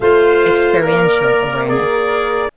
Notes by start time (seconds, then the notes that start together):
0.00 A3 F4 C5 F5
0.81 A#3 A#4 D5
1.66 G#4 A#4 D5